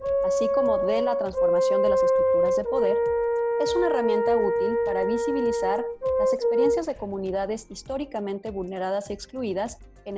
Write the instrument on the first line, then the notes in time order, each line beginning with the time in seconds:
horn
0.00 C#5
1.33 C5
2.64 A#4
6.01 C5
6.40 A#4